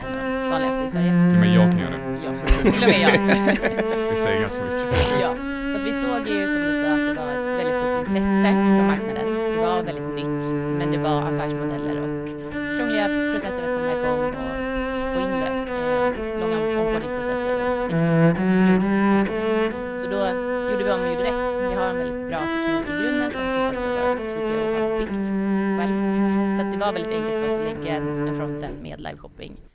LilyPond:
\new Staff \with { instrumentName = "cello" } { \time 4/4 \tempo 4 = 67 c'4 f4 c4 g4 | a4 b4 cis'4 d'4 | b4 g4 a4 d4~ | d2 d'4 b4 |
c'4. b8 a4 b4 | e8 fis8 g8 a8 b2~ | b4 e'8 d'8 c'8 b8 a4 | g2 a4 d4 | }